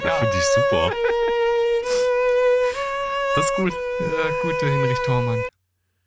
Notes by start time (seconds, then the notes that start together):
0.00 C#5
0.90 A#4
1.83 B4
2.73 C#5
3.68 B4